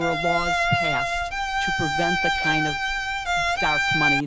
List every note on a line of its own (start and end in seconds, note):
0.00 1.30 F5
1.30 3.25 G5
3.25 3.56 F5
3.56 4.20 G5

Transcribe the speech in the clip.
were laws passed to prevent the kind of dark money